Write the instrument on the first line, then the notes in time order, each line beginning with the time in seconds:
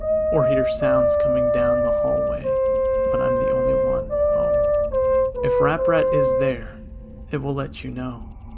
horn
0.00 D#5
0.79 D5
2.42 C5
4.09 D5
4.91 C5
5.34 B4
5.75 C5